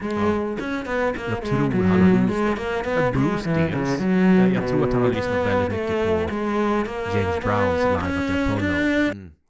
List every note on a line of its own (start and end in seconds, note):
0.01 0.58 G#3
0.59 0.85 C#4
0.85 1.14 B3
1.16 1.42 A#3
1.42 1.71 G#3
1.73 2.28 F#3
2.28 2.56 G#3
2.57 2.84 A#3
2.84 3.13 B3
3.15 3.44 G#3
3.44 3.72 E3
3.72 3.98 C#3
3.98 4.56 F#3
4.60 5.13 B2
5.13 5.70 B3
5.71 6.28 A3
6.30 6.85 G#3
6.85 7.42 A#3
7.42 7.99 B3
8.01 8.58 C#4
8.60 9.13 D4